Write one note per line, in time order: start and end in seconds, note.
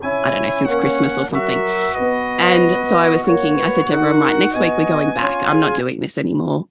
0.00 0.67 C#4
0.00 0.66 E4
0.00 1.29 C#5
0.00 0.65 G#5
0.65 1.29 A#3
0.65 1.31 C#4
0.65 1.29 F#5
1.29 1.93 F#3
1.29 5.16 F#4
1.29 1.94 A#4
1.29 1.94 E5
1.94 3.26 B3
1.94 3.23 B4
1.94 3.23 D#5
3.25 3.87 A#3
3.25 3.54 C#5
3.25 3.91 C#5
3.54 3.87 B4
3.87 4.52 D#4
3.87 4.51 A#4
3.87 4.53 F#5
4.51 5.19 B3
4.51 5.15 D#5
4.51 5.81 G#5
5.16 5.81 C#4
5.16 5.80 F4
5.16 5.51 C#5
5.51 5.81 G#4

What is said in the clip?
i don't know since christmas or something and so I was thinking, I said to everyone, right, next week we're going back. I'm not doing this anymore.